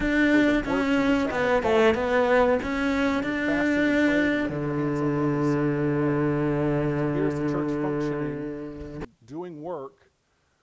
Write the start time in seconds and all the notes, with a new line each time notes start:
0.00 D4
0.64 C#4
1.30 B3
1.62 A3
1.94 B3
2.62 C#4
3.23 D4
4.49 D3